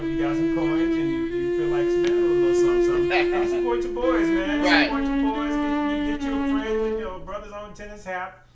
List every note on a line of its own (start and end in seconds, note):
0.00 1.30 E4
1.30 4.02 F4
4.03 4.44 E4
4.44 4.88 D4
4.89 5.32 C#4
5.34 6.19 D4
6.19 6.62 C#4
6.64 7.07 A3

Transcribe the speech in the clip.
if you got some coins and you, you feel like spending a little something, something, come support your boys, man. Right. Support your boys. Get you get you a friend, you know, brothers on tennis hat.